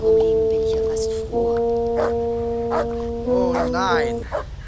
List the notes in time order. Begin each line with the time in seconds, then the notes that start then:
0.00 A3
1.32 A#3
3.25 B3
3.88 A#3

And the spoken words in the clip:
rumliegen, bin ich ja fast froh. Oh nein.